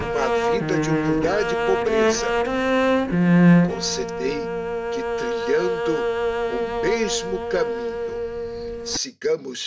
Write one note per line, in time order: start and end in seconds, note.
0.00 0.60 A#3
0.60 1.22 D#3
1.27 1.86 A#3
1.86 2.14 A3
2.14 2.45 A#3
2.45 3.07 C4
3.11 3.69 F3
3.69 8.95 A#3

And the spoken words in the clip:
uma vida de humildade e pobreza. Concedei que, trilhando o mesmo caminho, sigamos